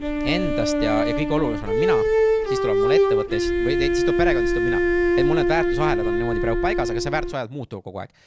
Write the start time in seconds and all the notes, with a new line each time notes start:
0.00 D4
1.66 A4
2.45 G4
3.29 F4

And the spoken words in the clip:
endast ja, ja kõige olulisem olen mina siis tuleb mul ettevõte, siis või siis tuleb perekond, siis tuleb mina. et mul need väärtusahelad on niimoodi praegu paigas, aga see väärtusahelad muutuvad kogu aeg.